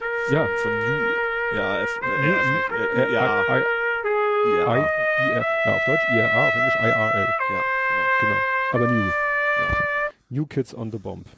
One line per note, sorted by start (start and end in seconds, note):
0.00 2.01 A#4
2.01 2.68 C5
2.70 4.04 A#4
4.04 4.71 G#4
4.73 5.40 D#5
5.40 7.39 E5
7.39 8.74 C5
8.75 10.09 D5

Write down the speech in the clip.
Von, ja. Von New RAF, äh, RAF nicht, äh, IRA. IRA. IRA. Ja, auf Deutsch IRA, auf Englisch IRA. Ja, genau. Genau. Aber New. Ja. New Kids on the Bomb.